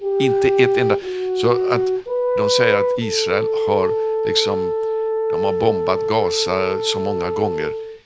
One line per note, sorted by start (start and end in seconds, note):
0.00 1.00 G4
1.02 2.02 F#4
2.05 3.00 B4
3.00 8.00 A4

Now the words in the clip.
Inte ett enda. Så att de säger att Israel har liksom de har bombat Gaza så många gånger.